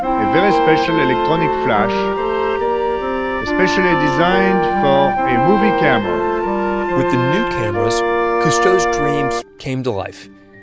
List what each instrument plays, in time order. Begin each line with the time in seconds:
0.00 bassoon C4, clarinet E4, oboe C5, flute G5
0.47 bassoon A#3
0.86 bassoon A3, clarinet F4, flute A5
1.31 clarinet F#4
1.71 bassoon G3, clarinet G4, oboe A#4, flute A#5
2.16 bassoon A3, oboe C5
2.58 bassoon A#3, oboe D5
2.99 bassoon C4
3.45 bassoon D4, clarinet F4, flute A5
3.88 bassoon C4
4.29 bassoon A#3, flute G5
4.73 bassoon G3
5.15 bassoon C4, clarinet E4, oboe C5
5.58 bassoon A#3
6.00 bassoon A3, clarinet F4, flute A5
6.41 bassoon G3, oboe A#4
6.87 bassoon F3, oboe C5
7.72 bassoon A#3, oboe D5, flute F5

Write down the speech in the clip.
a very special electronic flash, especially designed for a movie camera. With the new cameras, Cousteau's dreams came to life.